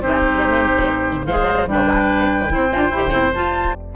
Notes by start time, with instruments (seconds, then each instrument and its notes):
0.00 bassoon C4, clarinet D#4, oboe G4, flute C5
1.26 bassoon G#3, clarinet G#4, oboe C5, flute F5
1.66 bassoon G3, clarinet D4, oboe B4, flute G5
2.47 clarinet E4, oboe C5
2.55 bassoon C4
2.72 bassoon D4, clarinet F4
2.90 bassoon E4, clarinet G4
3.10 bassoon C4, clarinet E4
3.34 bassoon F4, clarinet F4, flute A5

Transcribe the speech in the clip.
rápidamente y debe renovarse constantemente.